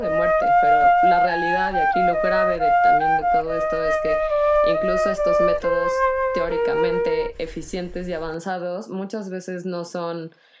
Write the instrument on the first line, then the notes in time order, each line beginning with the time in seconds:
flute
0.00 D#5
0.41 F5
1.27 G#5
1.72 G5
1.93 F5
2.12 D#5
2.58 F5
2.99 G5
3.21 F5
3.46 D#5
4.29 D5
4.72 D#5
5.16 D5
5.62 C5
6.48 A#4